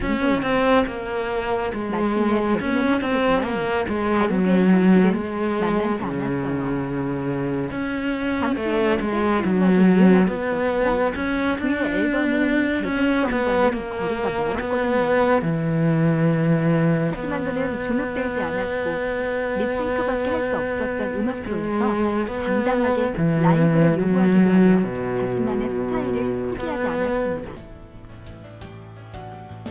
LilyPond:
\new Staff \with { instrumentName = "cello" } { \time 4/4 \tempo 4 = 70 cis'8 c'8 ais4 gis4 cis'8 c'8 | ais8 gis8 fis4 gis4 cis4~ | cis4 cis'4 a8 gis8 fis4 | b4 cis'8 d'4. cis'8 b8 |
ais4 b4 e2 | b1~ | b4 gis4 b4 e4 | fis4 b,2 b4 | }